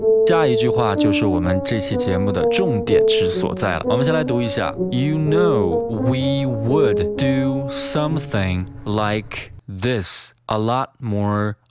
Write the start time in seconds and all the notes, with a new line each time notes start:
0.00 A3
0.94 D4
1.43 C#4
1.92 B3
2.39 A#3
2.87 A3
3.33 F#3
3.84 B3
4.26 C#4
4.77 F#3
5.25 G#3
5.69 A#3
5.98 C4
6.20 C#4
6.67 G#3
7.17 C#4
8.09 C#3